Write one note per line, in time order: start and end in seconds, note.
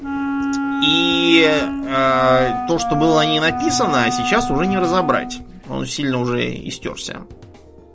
0.00 2.05 C#4
2.05 2.73 B3
2.73 3.42 A#3
3.42 5.46 B3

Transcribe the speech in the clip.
и э, то, что было на ней написано, сейчас уже не разобрать. Он сильно уже истерся.